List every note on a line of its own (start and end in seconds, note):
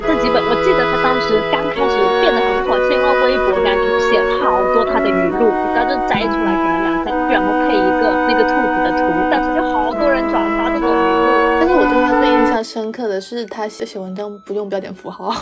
0.00 1.74 E3
0.00 1.76 G#4
0.00 1.74 B4
0.00 1.77 E5
1.74 2.62 A#3
1.74 6.17 F#4
1.74 2.62 C#5
1.74 2.65 F#5
2.63 3.52 B3
2.63 3.53 B4
2.63 3.52 D#5
3.52 4.38 A#3
3.52 4.41 C#5
3.52 4.37 C#5
4.37 4.83 B3
4.37 10.77 B4
4.37 4.85 D#5
4.85 5.29 C#4
4.85 5.29 E5
5.29 6.17 D#4
5.29 6.19 F#5
6.18 7.06 E4
6.18 7.04 G#5
7.04 9.92 B3
7.04 9.94 D#4
7.04 9.90 F#5
9.90 10.80 G#3
9.90 11.70 E4
9.90 10.78 E5
10.80 11.68 A#3
10.80 11.67 C#5
10.80 12.56 F#5
11.67 12.57 B3
11.67 12.57 D4
11.67 12.10 B4
12.10 12.54 A4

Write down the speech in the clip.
这几本我记得他当时刚开始变得很火，是因为微博刚出现，好多他的语录，你知道就摘出来可能两三句，然后配一个那个兔子的图，当时就好多人转发这种语录。但是我对他最印象深刻的是他写写文章不用标点符号。